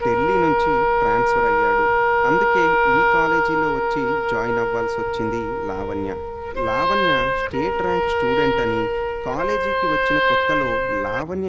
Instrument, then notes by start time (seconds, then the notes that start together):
oboe
0.00 A#4
6.55 C5
7.52 A#4
9.37 C5